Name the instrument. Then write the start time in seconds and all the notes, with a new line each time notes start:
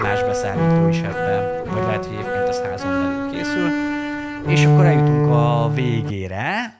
double bass
0.03 B3
0.55 E3
1.11 B3
1.68 F#3
2.23 B3
2.78 C#4
3.33 D4
4.45 D3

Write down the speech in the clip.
más beszállító is ebbe, vagy lehet, hogy egyébként ez házon belül készül és akkor eljutunk a végére,